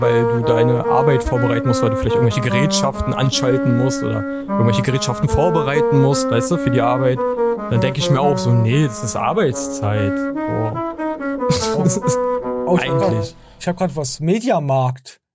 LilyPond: \new Staff \with { instrumentName = "bassoon" } { \time 4/4 \tempo 4 = 145 ais4 dis4 ais4 dis'16 cis'8. | c'4 ais8 gis8 g4 gis4 | cis'2~ cis'8. g4 gis16~ | gis8. a4 ais4 c'4 cis'16~ |
cis'4~ cis'16 b8 ais8 gis8 fis8 f8 fis16~ | fis4 gis2 cis4 | cis'4 dis'4 e'8 dis'8 cis'8 b8 | a8 fis8 b4 b,4 e4 | }